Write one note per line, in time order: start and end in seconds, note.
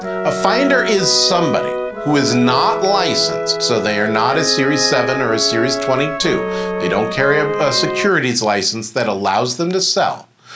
0.00 0.95 F#3
0.00 1.91 F#4
0.00 0.95 A#4
0.00 0.97 E5
0.95 1.91 B3
0.95 4.28 B4
0.95 1.92 D#5
1.91 2.38 G#3
1.91 6.21 G#4
1.91 4.29 E5
2.38 4.28 E3
4.28 5.22 C4
4.28 5.23 D#5
4.28 5.25 G#5
5.22 6.17 C#4
5.22 7.17 C#5
5.22 6.21 E5
6.21 7.16 F#3
6.21 7.14 A4
6.21 8.09 D#5
7.14 8.09 G#3
7.14 7.62 G#4
7.14 8.09 C5
7.66 8.09 F#4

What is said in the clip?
A finder is somebody who is not licensed, so they are not a Series 7 or a Series 22. They don't carry a, a securities license that allows them to sell,